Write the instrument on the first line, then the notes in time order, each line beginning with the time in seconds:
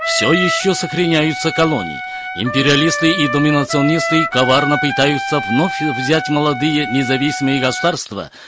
trumpet
0.00 E5
0.59 F#5
2.45 D5
3.68 E5
4.31 F#5
4.89 G5
6.12 F#5